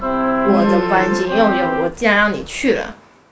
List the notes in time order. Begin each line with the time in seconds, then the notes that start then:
0.00 C3 C4 E4 C5
0.63 F3 F4 A4
1.27 C4 G4
1.57 E3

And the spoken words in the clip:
我的关系，因为我觉得我既然让你去了，